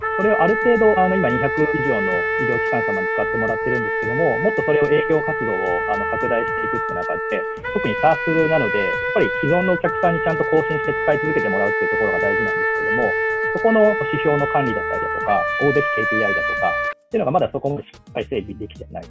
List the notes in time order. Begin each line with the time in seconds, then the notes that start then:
0.01 A4
7.63 B4
9.84 A4
15.28 D5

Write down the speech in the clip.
それをある程度、あの、今200以上の医療機関様に使ってもらってるんですけども、もっとそれを営業活動をあの拡大していくって中で、特に SARS なので、やっぱり既存のお客さんにちゃんと更新して使い続けてもらうっていうところが大事なんですけども、そこの指標の管理だったりだとか、追うべき KPI だとか、っていうのがまだそこまでしっかり整備できてないと。